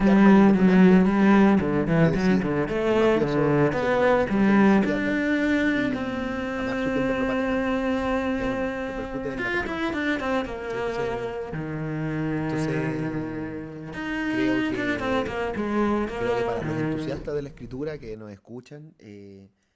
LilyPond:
\new Staff \with { instrumentName = "cello" } { \time 4/4 \tempo 4 = 112 g4 fis4 g4 d8 e8 | fis8 d8 a4 d4 b4 | g4 d'2 c'4~ | c'1~ |
c'4. f'8 e'8 d'8 c'8 ais8~ | ais4. dis2~ dis8~ | dis2 dis'4. d'8 | c'8 ais8 gis4 ais4 dis4 | }